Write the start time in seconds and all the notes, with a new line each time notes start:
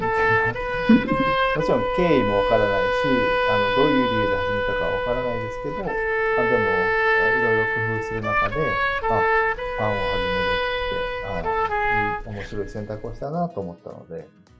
0.00 A4
0.54 B4
1.06 C5
1.58 B4
5.86 A4
8.22 D5
8.50 C#5
9.01 A4
9.57 B4
11.44 A4
11.69 G#4